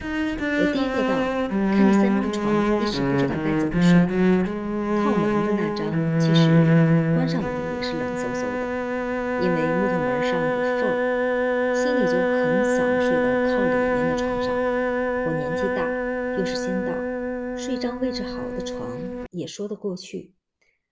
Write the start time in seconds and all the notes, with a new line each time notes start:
0.00 D#4
0.38 D4
0.75 C4
1.50 G3
2.22 G#3
2.93 C#3
3.34 D#3
3.73 F3
4.07 F#3
4.44 G#3
5.92 E3
7.41 B3